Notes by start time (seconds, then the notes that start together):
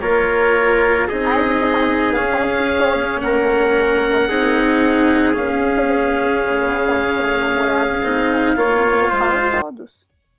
0.00 A#3 F4 A#4 C#5
1.07 C4 D#4 G#4 D#5
2.13 C#4 F5
3.20 A#3 A#4 F#5
4.28 C4 D#4 G#4
5.33 C#4 F5
6.44 C#3
7.53 C#4
8.02 C4 D#4
8.55 A#3 F4 C#5
9.09 G#3 C5